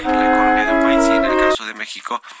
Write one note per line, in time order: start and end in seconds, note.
0.00 0.65 C4
0.00 0.62 D#4
0.00 0.95 G#4
0.00 0.63 F#5
0.65 1.26 C#4
0.65 1.24 E4
0.65 1.27 E5
0.95 1.22 A#4
1.22 1.55 D#4
1.22 1.55 F#4
1.22 1.53 C5
1.22 1.55 D#5